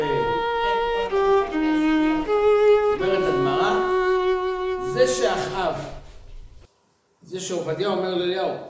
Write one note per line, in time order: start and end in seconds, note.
0.00 1.09 A#4
1.09 1.47 G4
1.51 2.26 D#4
2.26 2.99 G#4
2.99 5.61 F#4